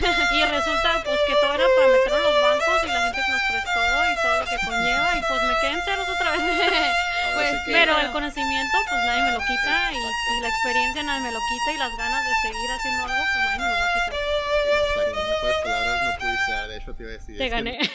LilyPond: \new Staff \with { instrumentName = "violin" } { \time 4/4 \tempo 4 = 115 f''4 e''4 d''4 c''4 | d''4 e''8 f''8 g''4 f''4 | e''8 f''16 g''16 f''4 e''4 f''4~ | f''1 |
a''4 f''4 g''4 ais''4 | a''4 ais''2 a''4 | ais''8 a''8 g''4 f''4 d''4~ | d''4 dis''4 f''4 g''4 | }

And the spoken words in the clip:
Y resulta, pues, que todo era para meterlo a los bancos y la gente que nos prestó y todo lo que conlleva. Y pues me quedé en ceros otra vez. Pues sí sí, que- Pero el conocimiento, pues nadie me lo quita. Y, y la experiencia nadie me lo quita. Y las ganas de seguir haciendo algo, pues nadie me los va a quitar. Exacto, Sí. mejores palabras no pudiste dar, de hecho te iba a decir. Te que- gané.